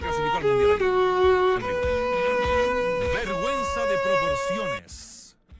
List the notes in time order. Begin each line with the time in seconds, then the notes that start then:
0.00 A#4
0.41 G#4
0.79 F#4
1.60 B4
3.24 C#5